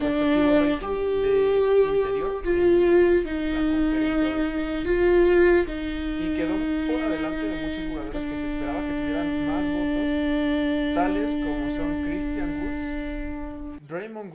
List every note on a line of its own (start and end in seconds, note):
0.00 0.79 D4
0.81 2.43 G4
2.44 3.25 F4
3.25 4.85 D#4
4.85 5.66 F4
5.66 8.09 D#4
8.12 13.78 D4